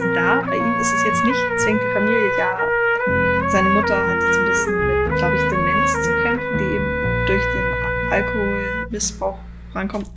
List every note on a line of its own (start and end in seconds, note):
0.00 0.42 A#4
0.46 1.29 C#5
1.29 1.49 B4
1.49 1.70 A#4
1.70 2.54 B4
2.58 2.98 A#4
2.98 3.41 B4
3.41 3.83 C#5
3.83 4.66 A#4
4.66 5.09 G#4
5.10 5.52 B4
5.52 5.94 C#5
5.94 6.36 A#4
6.36 8.90 B4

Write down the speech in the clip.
Und da, bei ihm ist es jetzt nicht zwingend die Familie, ja, seine Mutter hat jetzt ein bisschen mit, glaube ich, Demenz zu kämpfen, die eben durch den Alkoholmissbrauch rankommt.